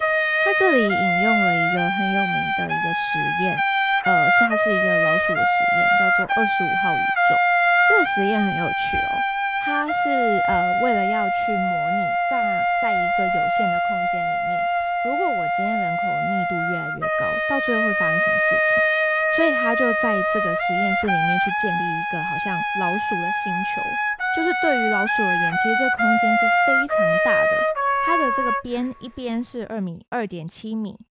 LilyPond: \new Staff \with { instrumentName = "trumpet" } { \time 4/4 \tempo 4 = 67 dis''4 f''4 g''4 gis''4 | g''8 f''8 dis''4 f''4 g''4 | f''4 g''2 f''4~ | f''1~ |
f''2. dis''4~ | dis''2. f''8 g''8 | gis''2. fis''4 | gis''8 fis''8 f''4 dis''4 cis''4 | }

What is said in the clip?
他这里引用了一个很有名的一个实验，呃，是它是一个老鼠的实验，叫做二十五号宇宙。这个实验很有趣哦。它是呃，为了要去模拟在在一个有限的空间里面，如果我今天人口的密度越来越高，到最后会发生什么事情？所以他就在这个实验室里面去建立一个好像老鼠的星球，就是对于老鼠而言，其实这空间是非常大的，它的这个边一边是二米二点七米。